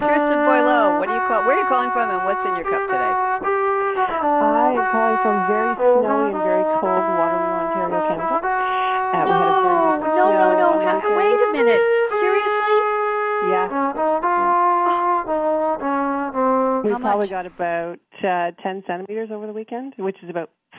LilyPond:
\new Staff \with { instrumentName = "trombone" } { \time 4/4 \tempo 4 = 114 d'2 fis'2~ | fis'4 g'8 fis'4 g'4 fis'16 e'16 | d'4 fis'2 b8 cis'8 | dis'4 e'2 dis'8 e'8 |
fis'2. dis'4~ | dis'4 gis'4 ais'4 gis'4~ | gis'2 cis'8 dis'8 f'4~ | f'4 dis'4 cis'4 c'4 | }